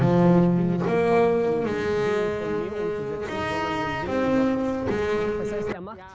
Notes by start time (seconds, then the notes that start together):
0.00 F3
0.87 A#3
1.65 G#3
3.28 D#4
4.06 C4
4.89 G#3